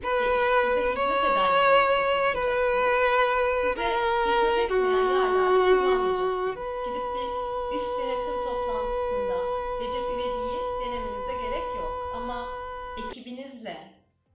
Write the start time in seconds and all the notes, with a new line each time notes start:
0.03 B4
0.95 C#5
2.34 B4
3.76 A#4
4.69 F#4
6.55 B4